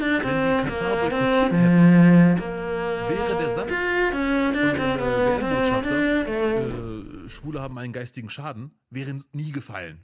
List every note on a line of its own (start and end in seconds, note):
0.00 0.22 D4
0.23 0.66 C4
0.68 1.10 A#3
1.10 1.50 C4
1.50 2.37 F3
2.38 3.68 A#3
3.69 4.12 F4
4.12 4.54 C#4
4.54 4.75 D4
4.78 4.99 C4
4.99 5.41 B3
5.41 5.83 C4
5.83 6.26 D4
6.26 6.69 A3